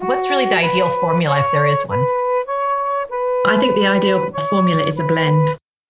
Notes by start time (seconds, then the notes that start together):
0.00 F#4
0.60 B4
1.25 C#5
1.88 B4
2.45 C#5
3.09 B4
4.31 C#5
4.94 B4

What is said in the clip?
What's really the ideal formula if there is one? I think the ideal formula is a blend.